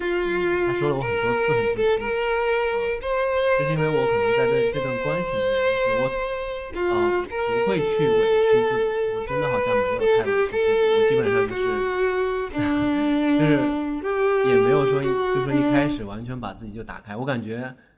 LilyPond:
\new Staff \with { instrumentName = "violin" } { \time 4/4 \tempo 4 = 120 f'2 ais'4. a'8 | ais'2 c''4. ais'8~ | ais'4. c''2~ c''8~ | c''4. f'4 ais'4 a'8~ |
a'2~ a'8 b'4. | a'8 g'8 a'4. g'8 fis'4~ | fis'4 d'2. | g'2 fis'4 d'4 | }